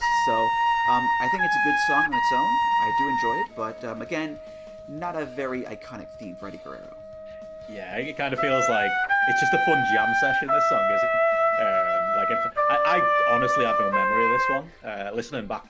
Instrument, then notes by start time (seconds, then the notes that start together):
trumpet
0.00 A#5
1.38 G#5
2.11 A#5
3.48 D#5
8.36 E5
8.71 F#5
9.08 G5
10.47 E5
12.55 D5
13.92 C5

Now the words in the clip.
so um, I think it's a good song on its own. I do enjoy it, but um, again, not a very iconic theme for Eddie Guerrero. Yeah, it kind of feels like it's just a fun jam session. This song, isn't it? Um, like if I, I, honestly had no memory of this one. Uh, listening back